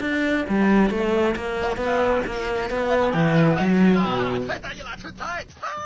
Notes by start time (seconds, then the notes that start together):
0.00 D4
0.48 G3
0.90 A3
1.36 A#3
1.76 B3
2.26 A#3
2.70 B3
3.13 E3
3.59 F#3
4.04 B2